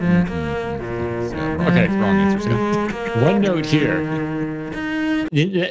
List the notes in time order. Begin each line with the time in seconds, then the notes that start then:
0.00 F3
0.27 A#3
0.79 A#2
1.33 D#3
1.59 F3
1.87 G3
2.38 G#3
2.91 A#3
3.41 D#3
4.73 D#4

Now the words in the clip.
mm mm mm," like Scott. Wrong, Okay. answer, wrong answer, Scott. One note here. you,